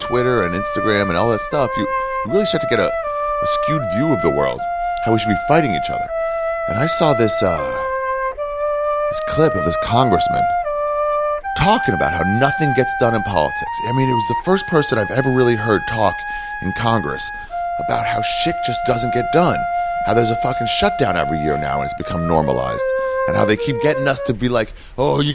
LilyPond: \new Staff \with { instrumentName = "flute" } { \time 4/4 \tempo 4 = 79 d''2 c''4 e''4 | d''4 e''4 f''2 | e''2 c''4 d''4 | dis''4 f''4 d''4 g''4~ |
g''4. gis''8 ais''4 gis''4~ | gis''2. f''4~ | f''1~ | f''4 dis''8 cis''8 c''4 ais'8 c''16 cis''16 | }